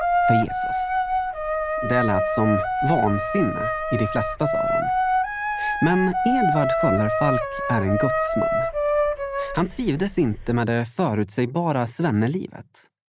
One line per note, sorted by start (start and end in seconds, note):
0.00 0.43 F5
0.46 1.33 F#5
1.33 2.63 D#5
2.63 3.05 F#5
3.05 4.36 D#5
4.40 4.81 E5
4.81 5.23 F#5
5.23 6.10 G#5
6.11 6.54 F#5
6.54 6.97 E5
6.97 7.40 D#5
7.40 7.84 C#5
7.85 8.28 D#5
8.28 8.71 E5
8.72 9.16 D5
9.16 9.60 C#5